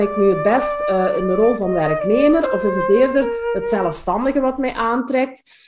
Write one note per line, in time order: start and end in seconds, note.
0.00 1.60 D5
1.61 2.00 D#5
2.00 2.40 D5
2.42 3.19 C5
3.19 3.99 A#4